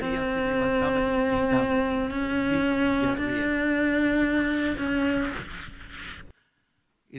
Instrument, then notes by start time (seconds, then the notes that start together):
cello
0.00 C4
2.10 C#4
3.17 D4
4.77 C#4